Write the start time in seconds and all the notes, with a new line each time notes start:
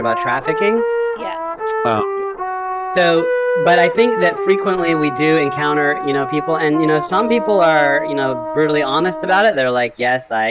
0.00 F4
0.44 A4
0.77 A#4
1.18 E4
1.58 A4
1.95 G4
2.38 F#4
3.16 B4
3.95 A4
4.35 G4
4.76 F#4
6.72 F4
7.09 D#4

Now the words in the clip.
about trafficking. Yes. Um, so but i think that frequently we do encounter you know people and you know some people are you know brutally honest about it. They're like yes i